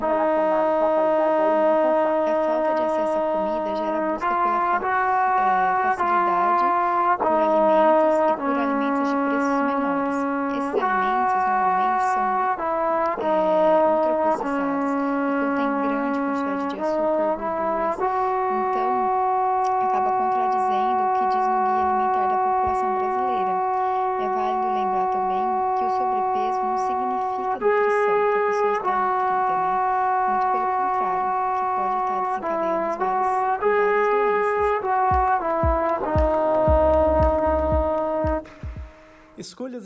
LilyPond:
\new Staff \with { instrumentName = "trombone" } { \time 4/4 \tempo 4 = 50 dis'2.~ dis'8 f'8 | fis'4 f'4 dis'4 cis'4~ | cis'4 fis'4. e'8 dis'4 | cis'2 dis'8 e'8 fis'4~ |
fis'1~ | fis'2. gis'4 | fis'2. e'8 fis'8 | gis'4 fis'8 e'8 dis'2 | }